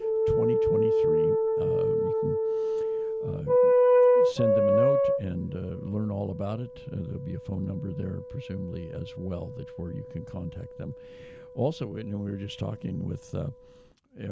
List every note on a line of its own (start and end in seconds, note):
0.00 3.46 A4
3.46 4.33 B4
4.36 5.23 C#5
5.23 13.92 B4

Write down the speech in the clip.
2023. Uh, you can uh, send them a note and uh, learn all about it. There'll be a phone number there, presumably, as well, that's where you can contact them. Also, and we were just talking with uh,